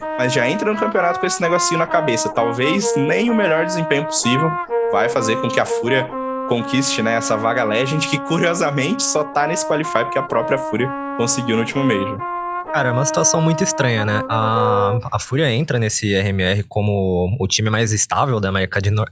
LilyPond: \new Staff \with { instrumentName = "trombone" } { \time 4/4 \tempo 4 = 128 dis'4. e'8 fis'4 f'4 | dis'4 cis'8 c'8 ais4 dis'4~ | dis'4 f'4 ais4 c'4 | ais8 dis'8 c'4 cis'2~ |
cis'1 | dis'4 f'4 dis'4 cis'4~ | cis'4 c'4 f'4 dis'4~ | dis'4.~ dis'16 cis'16 c'8 d'16 c'16 b4 | }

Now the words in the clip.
mas já entra no campeonato com esse negocinho na cabeça. Talvez nem o melhor desempenho possível vai fazer com que a Fúria conquiste, né, essa vaga Legend, que curiosamente só tá nesse Qualify porque a própria Fúria conseguiu no último Major. Cara, é uma situação muito estranha, né? A, a Fúria entra nesse RMR como o time mais estável da América, de, da